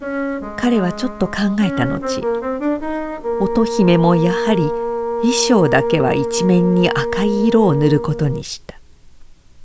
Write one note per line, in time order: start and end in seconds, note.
0.00 0.40 C#4
0.41 1.59 G#3
1.59 1.99 C#4
2.01 2.21 C4
2.21 2.41 A#3
2.41 2.59 C4
2.59 2.79 D4
2.80 3.20 D#4
3.23 8.42 A#3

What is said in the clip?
彼はちょっと考えた後乙姫もやはり衣装だけは一面に赤い色を塗ることにした。